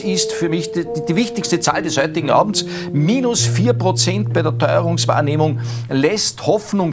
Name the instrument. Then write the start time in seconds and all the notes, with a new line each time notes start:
tuba
0.00 A3
0.84 A#3
1.68 D#3
2.49 F3
3.37 A#2